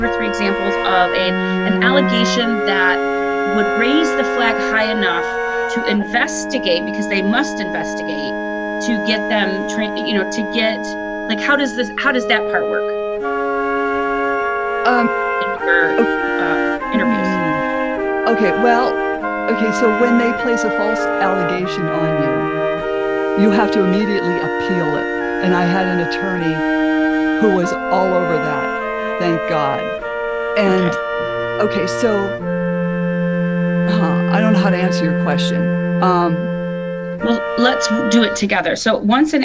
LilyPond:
<<
  \new Staff \with { instrumentName = "clarinet" } { \time 4/4 \tempo 4 = 50 cis''4. dis''8 f''2 | fis''4 gis''2.~ | gis''2 dis''4 f''4~ | f''4 g''4 gis''4 g''4 |
f''2 dis''2 | ais''4 gis''4 g''4 f''4 | dis''4 d''2 c''4~ | c''2. d''4 | }
  \new Staff \with { instrumentName = "trumpet" } { \time 4/4 ais'4. c''8 cis''2~ | cis''4 c''2.~ | c''2. cis''4~ | cis''8 c''8 ais'4 c''4 g'4 |
c''4 ais'8 gis'8 g'4 ais'4~ | ais'2. c''4~ | c''4 ais'2 a'4~ | a'2. ais'4 | }
  \new Staff \with { instrumentName = "horn" } { \time 4/4 f'4 fis'4 gis'2 | ais'4 dis'2.~ | dis'2 gis'2~ | gis'4 g'8 f'8 dis'2~ |
dis'4 d'4 dis'4 g'4 | f'2 dis'4 c'4 | f'1~ | f'1 | }
  \new Staff \with { instrumentName = "cello" } { \time 4/4 ais4 fis4 cis'4 c'4 | ais4 gis2.~ | gis2. cis'4 | ais4 dis'8 d'8 c'4 ais4 |
gis4 ais4 dis4 dis'4 | d'2 dis'4 a4~ | a4 ais4 ais,4 f4~ | f2. ais4 | }
>>